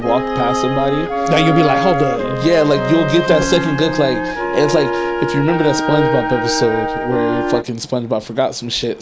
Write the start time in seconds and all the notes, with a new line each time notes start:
0.00 C4 G#4 D#5 G#5
1.08 C#4 C#5 F5
2.16 G#3 C5 D#5
2.74 F#3
3.25 F3 C#4 G#5
3.78 D#4
4.34 C#3 F4 A#4
5.45 D#3 D#4 G5
6.54 D#4
7.08 D4 F4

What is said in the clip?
walk past somebody, That you'll be like, hold up. yeah, like you'll get that second look. Like it's like if you remember that SpongeBob episode where fucking SpongeBob forgot some shit,